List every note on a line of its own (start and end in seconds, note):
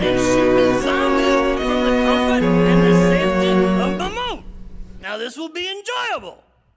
0.00 0.79 B2
0.00 0.80 D#4
0.00 2.39 F#4
0.00 0.80 B4
0.79 1.59 A#3
0.79 1.61 C#4
0.79 1.56 C#5
1.56 3.19 B3
1.56 2.36 D#5
1.63 2.40 B3
2.39 3.20 F3
2.39 3.19 G#4
2.39 4.01 C#5
3.19 4.03 F#3
3.19 3.99 A#3
3.19 3.99 F#4